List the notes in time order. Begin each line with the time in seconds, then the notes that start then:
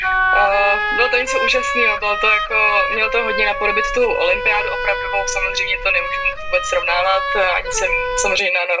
0.01 F#4
0.50 G#4
1.25 C5
1.50 C#5
2.01 D#5
2.49 C#5
3.01 C5
3.50 C#5
4.00 B4
5.88 C#5
6.35 D#5
6.85 C#5
7.64 B4
7.74 A4
7.85 B4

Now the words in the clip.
Uh, bylo to něco úžasného, bylo to jako, mělo to hodně napodobit tu olympiádu opravdovou, samozřejmě to nemůžu vůbec srovnávat, ani jsem samozřejmě na